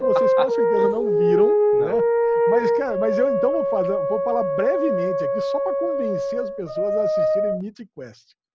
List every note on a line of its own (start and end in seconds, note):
0.00 0.47 C5
0.47 0.94 A#4
0.95 1.89 G#4
1.89 2.84 A#4
2.84 6.65 C#5
6.66 7.61 D#5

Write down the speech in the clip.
Vocês com certeza não viram, não. né? Mas, cara, mas eu então vou fazer, vou falar brevemente aqui, só para convencer as pessoas a assistirem Mythic Quest.